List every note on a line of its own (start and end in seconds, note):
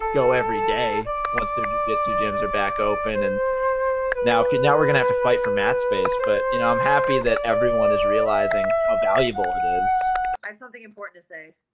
0.00 1.03 A4
1.04 3.11 D5
3.13 4.14 C5
4.14 6.19 B4
6.19 7.23 C5
7.25 8.25 D5
8.25 9.28 E5
9.32 10.35 F#5